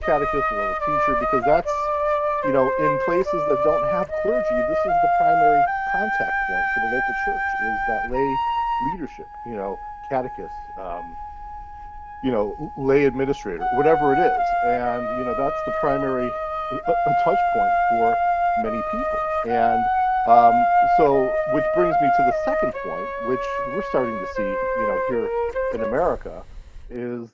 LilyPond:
\new Staff \with { instrumentName = "flute" } { \time 4/4 \tempo 4 = 74 dis''4 d''8 dis''16 f''16 d''4 c''4 | d''4 dis''4 f''4 g''4~ | g''2 ais''4 gis''4~ | gis''1~ |
gis''8. fis''4 f''8 dis''4.~ dis''16~ | dis''8. f''2~ f''16 dis''4 | fis''4 f''4 dis''4 f''8 dis''8 | cis''2 c''4 ais'8 c''16 cis''16 | }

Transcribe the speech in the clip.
catechist, the role of teacher, because that's you know in places that don't have clergy, this is the primary contact point for the local church is that lay leadership, you know, catechist. Um, you know, lay administrator, whatever it is. And, you know, that's the primary a, a touch point for many people. And um, so, which brings me to the second point, which we're starting to see, you know, here in America, is